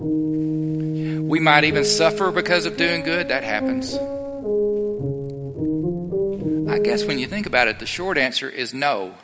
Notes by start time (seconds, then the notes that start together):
0.00 D#3
1.69 G#3
2.77 C#4
3.59 C4
3.90 C#4
4.42 G#3
4.99 C#3
5.57 D#3
5.82 F3
6.10 G3
6.41 D#3
6.65 G#3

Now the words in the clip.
We might even suffer because of doing good. That happens. I guess when you think about it, the short answer is no.